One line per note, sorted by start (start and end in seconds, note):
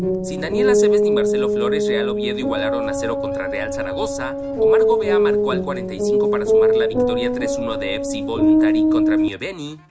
0.00 0.48 F#3
0.50 2.41 G#3
2.42 4.56 C#4
4.56 5.03 A3
5.03 5.50 G#3
5.50 5.97 F#3
5.97 6.45 G#3
6.45 6.93 A3
6.94 7.39 B3
7.39 8.34 C#4
8.37 9.28 D#4